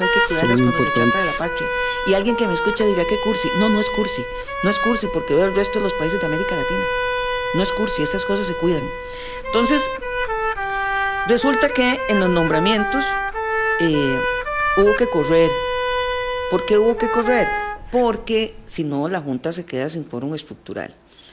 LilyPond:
\new Staff \with { instrumentName = "oboe" } { \time 4/4 \tempo 4 = 108 ais'8 b'8 cis''4. b'4. | ais'4 b'2. | cis''4 b'2.~ | b'1~ |
b'4 c''4 b'8 a'8 g'4~ | g'8 a'8 b'8 c''8 b'8 a'8 g'4 | a'4 b'4 d''8. c''16 b'4~ | b'2~ b'8 a'8 gis'4 | }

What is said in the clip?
hay que cuidarlas cuando se trata de la patria. Y alguien que me escucha diga, ¿qué cursi? No, no es cursi. No es cursi porque veo el resto de los países de América Latina. No es cursi, estas cosas se cuidan. Entonces, resulta que en los nombramientos eh, hubo que correr. ¿Por qué hubo que correr? Porque si no, la Junta se queda sin fórum estructural.